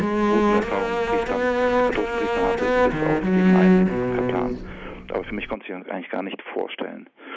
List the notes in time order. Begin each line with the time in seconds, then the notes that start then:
0.00 G#3
0.62 A#3
1.27 B3
1.93 A#3
2.58 B3
2.92 D#3
3.22 F#3
3.89 B2